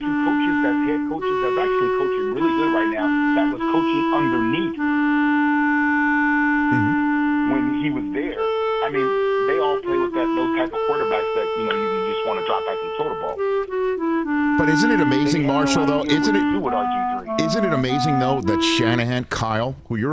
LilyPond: \new Staff \with { instrumentName = "clarinet" } { \time 4/4 \tempo 4 = 101 d'2 fis'2 | e'4 d'4 e'2 | d'1~ | d'2 a'4 g'4~ |
g'8 f'8 e'4 a'2~ | a'2~ a'8 g'8 fis'8 e'8 | d'2 cis'4 d'4 | b4 a4 b4 e'4 | }